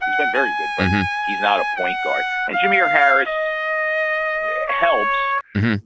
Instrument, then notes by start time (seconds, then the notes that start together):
trumpet
0.00 F#5
0.34 G#5
1.76 F#5
2.52 F5
3.25 D#5
4.67 C#5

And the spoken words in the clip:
He's been very good, but Mhm. he's not a point guard. And Jamir Harris helps, Mhm.